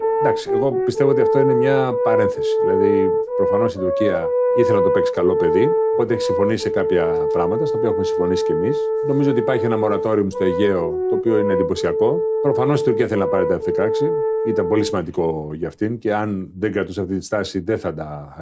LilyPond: \new Staff \with { instrumentName = "horn" } { \time 4/4 \tempo 4 = 128 a'4 g'8 fis'8 a'2 | b'4 a'2 b'4 | cis''4 b'2 a'4~ | a'4 b'4 a'2~ |
a'1~ | a'2 b'4 fis'4 | b'4 a'2. | b'4 a'2. | }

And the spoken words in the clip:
Εντάξει, εγώ πιστεύω ότι αυτό είναι μια παρένθεση. Δηλαδή, προφανώς η Τουρκία ήθελε να το παίξει καλό παιδί. Οπότε έχει συμφωνήσει σε κάποια πράγματα, στα οποία έχουμε συμφωνήσει κι εμείς. Νομίζω ότι υπάρχει ένα μορατόριο στο Αιγαίο, το οποίο είναι εντυπωσιακό. Προφανώς η Τουρκία θέλει να πάρει τα F-16. Ήταν πολύ σημαντικό για αυτήν και αν δεν κρατούσε αυτή τη στάση δεν θα τα